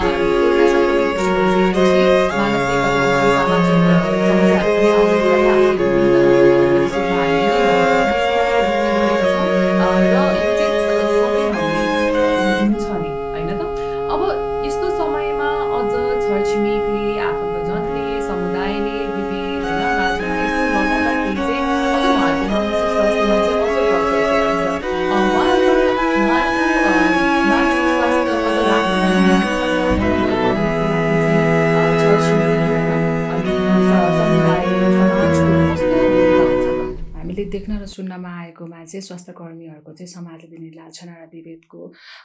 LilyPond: <<
  \new Staff \with { instrumentName = "violin" } { \time 4/4 \tempo 4 = 52 cis''4. dis''8 f''4 dis''4~ | dis''4 cis''4 f''2 | dis''2 gis''8 fis''8 f''4~ | f''1~ |
f''4 fis''8 gis''4 fis''4 dis''8~ | dis''8 e''4 fis''4 gis''4.~ | gis''8 fis''4. e''2~ | e''4 dis''4 cis''4 b'4 | }
  \new Staff \with { instrumentName = "violin" } { \time 4/4 gis'4 ais'8 c''8 cis''2 | c''4 gis'4 cis''2~ | cis''2 c''4 gis'4~ | gis'1~ |
gis'2~ gis'8 cis''4 dis''8~ | dis''8 cis''4 b'2 cis''8~ | cis''2 b'16 a'16 gis'4.~ | gis'4 fis'4. e'8 dis'4 | }
  \new Staff \with { instrumentName = "viola" } { \time 4/4 f'4 fis'4 gis'4. ais'8 | gis'8 fis'8 f'4 gis'4 ais'4~ | ais'4 gis'4 dis'4 cis'4~ | cis'1~ |
cis'4. dis'4 cis'4 gis'8~ | gis'4. fis'4 e'4.~ | e'4 dis'16 cis'16 dis'4 b4.~ | b2 ais4 fis4 | }
  \new Staff \with { instrumentName = "cello" } { \time 4/4 cis'4 fis4 cis4 f8 fis8 | gis4 cis4 cis'8 c'8 ais8 gis8 | fis4 gis2 cis4~ | cis2.~ cis8 cis'8~ |
cis'4. c'4 ais4 c'8~ | c'8 cis'4 dis'4 e'8 dis'8 cis'8 | b8 a8 fis8 b8 b,8 e4.~ | e4 fis8 e8 fis8 e,8 b,4 | }
>>